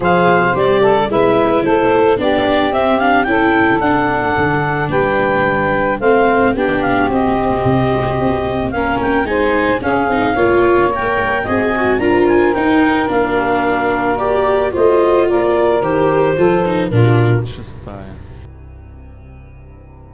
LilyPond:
<<
  \new Staff \with { instrumentName = "clarinet" } { \time 4/4 \tempo 4 = 110 f''4 d''4 e''4 c''4 | d''4 e''8 f''8 g''4 fis''4~ | fis''4 g''2 f''4 | g''8 f''8 dis''2. |
f''8 g''8 gis''4 f''2 | g''4 gis''4 ais''8 gis''8 g''4 | f''2 d''4 dis''4 | d''4 c''2 ais'4 | }
  \new Staff \with { instrumentName = "saxophone" } { \time 4/4 c''4. a'8 b'4 a'4 | g'2 a'2~ | a'4 b'2 c''4 | g'1 |
ais'4 c''4 gis'4 cis''4~ | cis''4 dis''4 ais'2~ | ais'2. c''4 | ais'2 a'4 f'4 | }
  \new Staff \with { instrumentName = "viola" } { \time 4/4 gis'4 g'4 e'2 | d'4 c'8 d'8 e'4 d'4~ | d'2. c'4 | d'4 c'2. |
cis'4 dis'4 cis'8 dis'8 f'4 | ais'4 gis'8 fis'8 f'4 dis'4 | d'2 g'4 f'4~ | f'4 g'4 f'8 dis'8 d'4 | }
  \new Staff \with { instrumentName = "tuba" } { \time 4/4 f4 g4 gis4 a4 | b4 c'4 cis'4 d'4 | d4 g2 a4 | b4 c'4 c4 c'4 |
ais4 gis4 cis'8 c'8 ais4~ | ais4 c'4 d'4 dis'4 | ais2. a4 | ais4 dis4 f4 ais,4 | }
>>